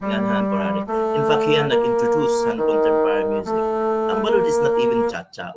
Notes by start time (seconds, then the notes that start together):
0.00 G3
0.86 A3
1.69 A#3
2.56 D#3
3.45 A3
4.26 A#3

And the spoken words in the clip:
ngan han contemporary in fact hiyan nag-introduce han contemporary music. Ang balud is not even cha-cha.